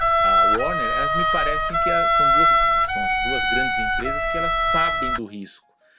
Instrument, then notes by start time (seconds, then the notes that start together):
oboe
0.00 E5
0.58 D#5
1.73 E5
2.87 F#5
4.03 E5